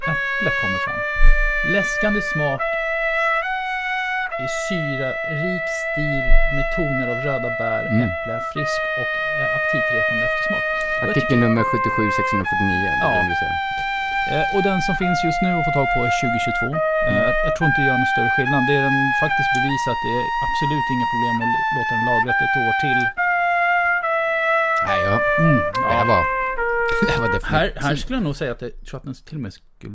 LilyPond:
\new Staff \with { instrumentName = "trumpet" } { \time 4/4 \tempo 4 = 70 cis''4 d''2 e''4 | fis''4 e''2.~ | e''2 dis''2~ | dis''4. c''4 gis''4 g''8~ |
g''4. f''2 dis''8~ | dis''8 g''4 gis''4 g''8 ais''4~ | ais''4 a''4 g''4 f''4 | e''4 d''4 c''4 ais'4 | }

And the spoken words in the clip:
Äpple kommer fram. Läskande smak i syrarik stil med toner av röda bär, Mm. äpple, frisk och eh, aptitretande eftersmak. Artikel tycker- nummer 77 649, det Ja. glömde vi säga. Eh, Och den som finns just nu att få tag på är 2022. Eh, Mm. Jag tror inte det gör någon större skillnad. Det är den faktiskt bevisat. Det är absolut inga problem att låta den lagrat ett år till. Nej, ja. Mm. Det här var... Det här var definitivt... Här, här skulle jag nog säga att jag tror att den till och med skulle